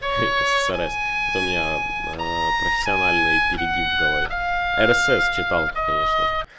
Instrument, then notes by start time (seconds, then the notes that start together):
oboe
0.01 C#5
0.73 G#5
2.18 A#5
2.85 G#5
3.57 F#5
4.29 F5
5.74 D#5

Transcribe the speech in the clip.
SSRS, это у меня э, профессиональный перегиб в голове. RSS читалка, конечно же.